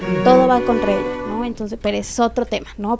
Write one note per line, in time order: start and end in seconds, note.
0.00 0.50 F#3
0.00 0.25 F#4
0.00 0.50 A#4
0.00 0.50 C#5
0.25 0.50 E4
0.50 1.52 B2
0.50 1.55 D4
0.50 1.51 F#4
0.50 1.51 B4